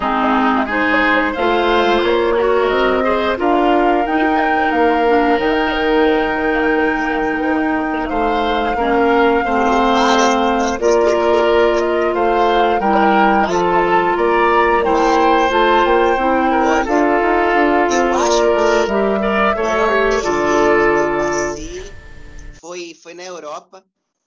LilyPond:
<<
  \new Staff \with { instrumentName = "flute" } { \time 4/4 \tempo 4 = 89 gis'4 c''4 f''4 cis''4 | dis''4 f''4 g''4 f''4 | g''1 | f''1 |
d''4. dis''8 f''4 g''4 | a''4 ais''4 g''4 a''8 g''8~ | g''4 f''2 d''4 | e''2 d''2 | }
  \new Staff \with { instrumentName = "oboe" } { \time 4/4 dis'4 gis'4 c''4. ais'8~ | ais'8 c''8 ais'2.~ | ais'1 | c''4 ais'4 c''2 |
ais'2 c''4 ais'4 | a'4 d''4 c''2~ | c''8 ais'8 a'2 ais'4~ | ais'8 d''8 cis''4 a'2 | }
  \new Staff \with { instrumentName = "clarinet" } { \time 4/4 c'4 dis'4 f'4. fis'8~ | fis'8 gis'8 f'4 dis'4. d'8 | dis'1~ | dis'4 cis'4 c'2 |
f'2. e'4 | f'2 e'4 f'4 | e'4 f'2. | g'8 ais'8 a'8 g'8 f'2 | }
  \new Staff \with { instrumentName = "bassoon" } { \time 4/4 gis2 a4 ais4 | c'4 d'4 dis'4 ais4 | dis2. dis'4 | a4 ais4 a2 |
ais2 a4 g4 | f4 ais2 a8 ais8 | c'4 d'8 dis'8 d'8 c'8 ais8 a8 | g4 a4 d2 | }
>>